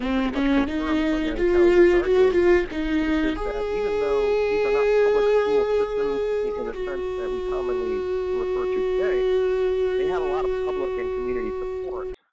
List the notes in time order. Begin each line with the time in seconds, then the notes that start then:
0.00 C4
0.34 C#4
0.67 D#4
1.37 F4
2.04 F#4
2.31 F4
2.70 D#4
3.36 G#4
6.73 F#4